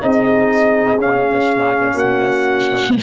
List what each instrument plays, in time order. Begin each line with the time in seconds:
0.00 tuba C4, trombone D#4, horn G#4, trumpet D#5
0.97 tuba C#4, trombone C#4, trumpet F5
1.93 tuba A#3, horn F#4, trumpet F#5